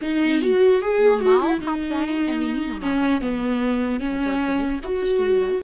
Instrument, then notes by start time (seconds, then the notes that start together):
viola
0.01 D#4
0.41 F#4
0.81 G#4
1.20 F#4
1.41 E4
1.60 D#4
2.81 C#4
3.21 B3
4.00 C#4
4.84 F#4